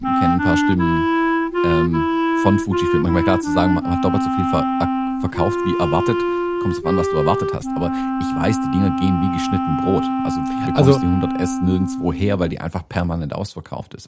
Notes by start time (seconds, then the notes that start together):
0.02 C4
0.37 D4
0.76 E4
1.51 F4
1.89 E4
2.69 F4
3.04 E4
3.42 D4
3.80 C4
5.34 F4
6.81 G4
7.62 C4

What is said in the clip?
kenne ein paar Stimmen ähm, von Fujifilm. Manchmal klar zu sagen, man hat doppelt so viel ver verkauft wie erwartet, kommt drauf an, was du erwartet hast. Aber ich weiß, die Dinger gehen wie geschnitten Brot. Also du bekommst also, die 100S nirgendwo her, weil die einfach permanent ausverkauft ist.